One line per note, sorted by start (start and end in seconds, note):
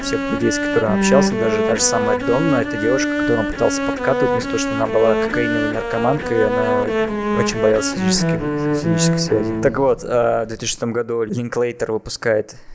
0.00 0.41 C#4
0.41 0.86 D4
0.87 1.31 G3
1.31 1.76 A3
1.78 2.20 B3
2.20 2.63 C#4
2.63 3.52 D4
3.55 3.97 C#4
3.97 4.42 B3
4.42 4.86 C#4
4.86 5.30 A3
5.31 5.74 D4
5.74 6.19 A#3
6.22 6.88 B3
6.88 7.08 A3
7.08 7.52 G#3
7.53 7.75 A3
7.76 7.96 C#4
7.96 8.18 F#3
8.19 8.39 E3
8.39 8.83 D3
8.83 9.27 E3
9.31 9.76 A2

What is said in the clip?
всех людей, с которыми он общался, даже та же самая Донна, это девушка, которую он пытался подкатывать, вместо того, что она была кокаиновой наркоманкой, и она очень боялась физической, физической связи. Так вот, э, в 2006 году Линклейтер выпускает